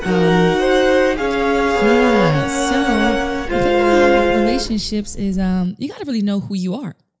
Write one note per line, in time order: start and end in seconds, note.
0.00 1.19 D#4
0.00 1.15 F#4
0.00 1.15 F#5
0.07 0.59 A#4
0.59 1.17 C5
1.15 1.75 C#4
1.15 2.31 G#4
1.15 3.49 C#5
1.15 2.32 F5
1.75 2.32 B3
2.31 3.48 A#3
2.31 3.46 C#4
2.31 3.49 F#5
3.47 4.64 G#3
3.47 4.62 F4
3.47 4.65 C5
3.47 4.66 F5